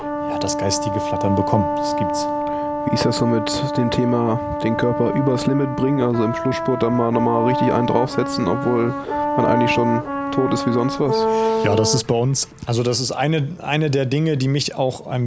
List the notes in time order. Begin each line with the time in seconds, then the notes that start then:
0.00 D4
6.13 E4
7.10 D4
8.08 C#4
9.08 D4
10.04 C#4
11.06 A3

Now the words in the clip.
ja, das geistige Flattern bekommen. Das gibt's. Wie ist das so mit dem Thema, den Körper übers Limit bringen, also im Schlusssport dann mal nochmal richtig einen draufsetzen, obwohl man eigentlich schon tot ist wie sonst was? Ja, das ist bei uns, also das ist eine, eine der Dinge, die mich auch